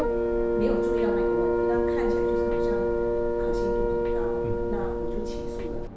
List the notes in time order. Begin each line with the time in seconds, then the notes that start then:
0.00 A#3 F4 A#4 D5